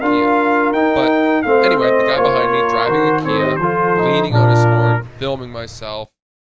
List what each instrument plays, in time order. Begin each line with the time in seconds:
0.00 tuba D4, trombone F4, horn A#4, trumpet F5
0.72 tuba D#4, trombone D#4, trumpet G5
1.42 tuba A3, trombone C4, horn C5, trumpet F5
1.81 trumpet D#5
2.15 tuba A#3, trombone F4, trumpet C#5
2.49 horn A#4
2.85 tuba D#3, trombone F#4, trumpet C5
3.23 trombone C4, horn A4, trumpet C#5
3.38 horn G4, trumpet D#5
3.56 tuba F3, horn A4, trumpet C5
3.62 trombone F4
3.97 trombone D#4
4.29 tuba A#2, trombone D4, horn F4, trumpet A#4